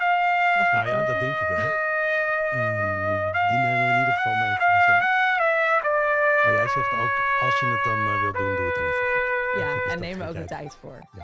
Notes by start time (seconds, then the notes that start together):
0.00 F5
0.85 D#5
3.33 F5
4.17 F#5
4.59 F5
5.00 F#5
5.39 E5
5.83 D5
6.66 C#5
8.34 B4